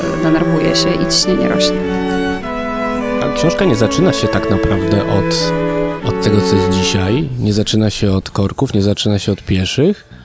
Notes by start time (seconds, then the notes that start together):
0.00 E3 E4 G4 C#5
1.20 F#3 D4 A4 D5
1.80 C#4 F#5
2.40 G#3 B3 B4 E5
3.00 D5
3.60 A3 C#4 C#5
4.21 E4 A4
4.80 E3 B4
5.38 D4 G#4
5.99 F#3 C#4 F#4 A4